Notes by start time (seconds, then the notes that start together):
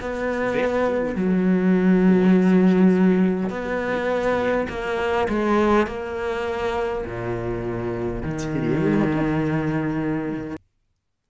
0.00 B3
1.15 F#3
3.49 B3
4.68 A#3
5.28 G#3
5.86 A#3
7.05 A#2
8.22 D#3